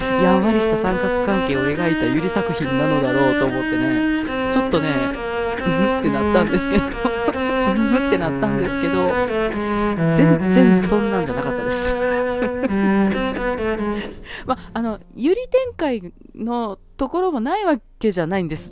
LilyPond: \new Staff \with { instrumentName = "cello" } { \time 4/4 \tempo 4 = 137 c'4 a4 b4 c'8 d'8 | dis'4 ais4 c'4 d'4 | dis'4.~ dis'16 c'4 cis'4 ais16~ | ais8. c'4 gis4 cis'4 ais16~ |
ais8. c'4 cis'4 cis4 cis'16~ | cis'8. b8 a8 gis4 e4 fis16~ | fis8. ais4 b2~ b16~ | b4 g4 c'8 b8 a8 gis8 | }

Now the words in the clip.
やんわりした三角関係を描いた百合作品なのだろうと思ってね、ちょっとね、うんってなったんですけど、うんってなったんですけど、全然そんなんじゃなかったです。まあ、あの、ゆり展開のところもないわけじゃないんです。